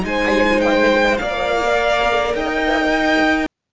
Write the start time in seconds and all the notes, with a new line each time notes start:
0.00 G#3 D#4 G#5
0.06 C5
0.60 G5
1.17 A#3 A#4 D5 F5
2.34 D#4 D#5 G5